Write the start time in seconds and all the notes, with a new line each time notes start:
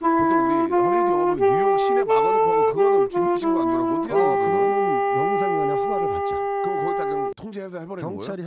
0.01 E4
0.68 F4
1.36 G4
2.05 A4
2.73 G4
3.09 F4
3.39 E4
4.09 G4